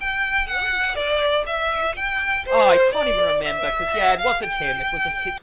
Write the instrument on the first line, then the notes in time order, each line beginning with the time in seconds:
violin
0.00 G5
0.47 F#5
0.95 D5
1.46 E5
1.95 G5
2.46 C5
2.92 D5
3.44 E5
4.17 F5
4.42 G5